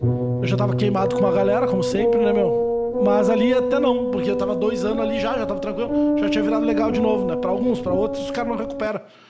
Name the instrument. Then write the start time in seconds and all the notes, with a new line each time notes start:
tuba
0.00 B2
0.97 B3
1.97 A#3
2.92 B3
4.90 C#4
5.87 D4
6.88 B3
7.89 C#4